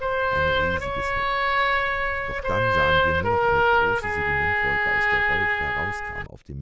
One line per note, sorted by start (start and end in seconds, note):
0.00 0.80 C5
0.80 2.42 C#5
2.43 3.23 C5
3.23 4.01 A#4
4.01 6.24 G#4